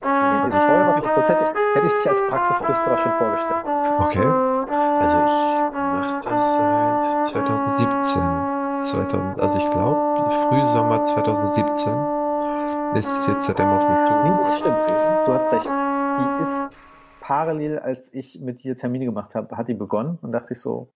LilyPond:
\new Staff \with { instrumentName = "trombone" } { \time 4/4 \tempo 4 = 115 cis'4 d'4 dis'4 gis'4 | g'8 f'8 e'2 d'4 | c'4 d'2 cis'4 | d'2 cis'2~ |
cis'2 d'2~ | d'1~ | d'4 cis'4 d'2 | dis'2 cis'2 | }